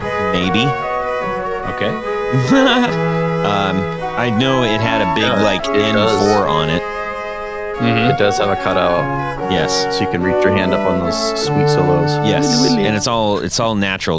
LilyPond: <<
  \new Staff \with { instrumentName = "flute" } { \time 4/4 \tempo 4 = 147 dis''4 fis''4 dis''4 cis''4 | dis''2. e''4~ | e''4.~ e''16 fis''4 gis''4 a''16~ | a''8. gis''4 e''4 fis''4 dis''16~ |
dis''2. f''4 | fis''4 gis''2 fis''4~ | fis''4 d''4 e''2 | fis''1 | }
  \new Staff \with { instrumentName = "viola" } { \time 4/4 b'4 cis''4. b'4 ais'8 | b'1~ | b'2.~ b'8. cis''16~ | cis''8. dis''4 cis''4. dis''8 c''16~ |
c''2. cis''4~ | cis''2~ cis''8 b'8 ais'4~ | ais'4 fis'4 b'4 a'4~ | a'1 | }
  \new Staff \with { instrumentName = "trombone" } { \time 4/4 gis'4 fis'2.~ | fis'4 gis'4 a'8 fis'8 gis'4~ | gis'4.~ gis'16 fis'4 e'4~ e'16~ | e'8. dis'4 gis'4 a'4 gis'16~ |
gis'1 | fis'2 f'4 cis'4~ | cis'4 d'2 cis'4 | d'1 | }
  \new Staff \with { instrumentName = "double bass" } { \time 4/4 gis4 ais4 b4 fis4 | b8 a8 gis4 b4 e4~ | e4.~ e16 dis'4 e'4 cis'16~ | cis'8. c'4 cis'4 fis4 gis16~ |
gis2. cis'8 b8 | ais8 fis8 cis'4 cis4 fis4~ | fis4 b8 a8 g4 a4 | d1 | }
>>